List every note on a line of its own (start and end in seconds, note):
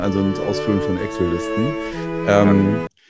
0.01 0.95 D3
0.01 0.97 F#4
0.01 1.94 A4
0.01 0.97 D5
0.95 1.91 A3
0.95 2.42 E4
0.95 1.92 C#5
1.92 2.87 E3
1.92 2.87 G#4
1.92 2.87 B4
2.42 2.87 B3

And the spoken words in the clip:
also ins Ausfüllen von Excel-Listen. Ähm, ja.